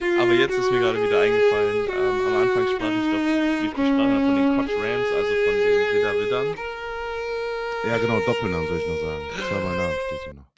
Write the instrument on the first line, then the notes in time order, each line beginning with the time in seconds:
violin
0.00 F4
0.48 F#4
0.94 G#4
1.87 F#4
2.80 D#4
3.76 C#4
4.66 G#4
6.56 A#4
9.39 C5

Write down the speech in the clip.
Aber jetzt ist mir gerade wieder eingefallen, ähm, am Anfang sprach ich doch, wir, wir sprachen ja von den Koch Rams, also von den Widder Widdern. Ja, genau, Doppelnamen soll ich noch sagen. Zweimal Namen steht hier noch.